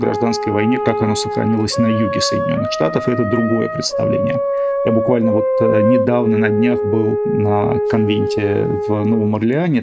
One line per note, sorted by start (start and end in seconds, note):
0.00 1.70 G#4
1.70 2.57 C#5
2.57 3.87 D#5
3.89 5.20 C#5
5.20 6.07 C5
6.07 9.33 G#4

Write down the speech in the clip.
гражданской войне, как оно сохранилось на юге Соединенных Штатов. Это другое представление. Я буквально вот э, недавно на днях был на конвенте в Новом Орлеане.